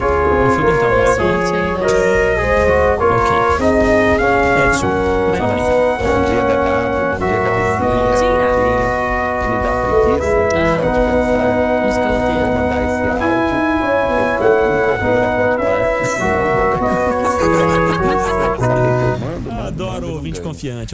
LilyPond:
<<
  \new Staff \with { instrumentName = "trumpet" } { \time 4/4 \tempo 4 = 100 cis''2. dis''4~ | dis''4 cis''4 dis''4 f''4 | fis''1 | e''4 dis''2.~ |
dis''4 e''4 fis''2~ | fis''2 gis''2 | fis''2 e''2 | dis''8 cis''2~ cis''8 b'4 | }
  \new Staff \with { instrumentName = "horn" } { \time 4/4 gis'4 ais'8 c''8 cis''2 | c''4 ais'4 gis'2 | ais'4 b'4 cis''2 | ais'4 b'2.~ |
b'1~ | b'2. cis''4~ | cis''4 b'2 ais'4 | b'2 ais'4 fis'4 | }
  \new Staff \with { instrumentName = "trombone" } { \time 4/4 f'2 gis'4 ais'4 | gis'8 fis'8 f'4 dis'4 cis'4~ | cis'4 dis'4 cis'2 | fis'1~ |
fis'4 e'4 dis'2~ | dis'2 e'2~ | e'4 dis'4 e'4 fis'4~ | fis'4 gis'4 fis'8 e'8 dis'4 | }
  \new Staff \with { instrumentName = "tuba" } { \time 4/4 cis'8 c'8 ais4 f4 fis4 | gis4 ais4 c'4 cis'4 | fis4 b4 ais2 | fis4 b2.~ |
b8 a8 gis8 e8 b2~ | b2 e'8 dis'8 cis'8 b8 | a4 b4 cis'4 fis4 | b4 e4 fis4 b,4 | }
>>